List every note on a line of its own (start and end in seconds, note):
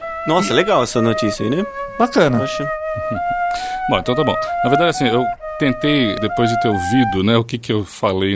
0.00 0.89 E5
0.91 1.36 D#5
1.37 2.26 C#5
2.26 3.14 D#5
3.14 3.57 F5
3.57 4.02 F#5
4.04 4.46 D#5
4.46 4.91 F5
4.92 5.12 F#5
5.12 5.35 F5
5.39 6.28 D#5
6.28 6.71 F5
6.71 7.16 G5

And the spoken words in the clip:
Nossa, legal essa notícia aí, né? Bacana. Poxa. Bom, então tá bom. Na verdade, assim, eu tentei, depois de ter ouvido, né, o que, que eu falei